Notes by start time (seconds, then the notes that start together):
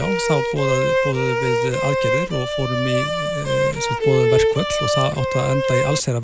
0.00 A#4
0.56 C5
1.13 A#4
1.71 C5
2.30 D5
3.44 C5
3.74 A#4
4.00 A4
4.55 D5
5.16 C5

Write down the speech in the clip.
já, þá bóðum við aðgerðir og fórum í e, bóðum verkvöld og það átti að enda í allsera